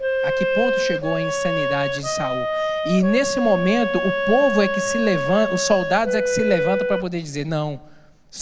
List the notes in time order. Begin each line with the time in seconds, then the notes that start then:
0.00 C5
1.01 C#5
2.02 D#5
3.01 C#5
6.03 B4